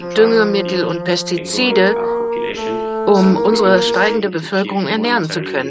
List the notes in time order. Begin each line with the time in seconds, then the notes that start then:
0.00 F3
1.67 A#3
2.56 A3
3.35 A#3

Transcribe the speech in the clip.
Düngemittel und Pestizide, um unsere steigende Bevölkerung ernähren zu können.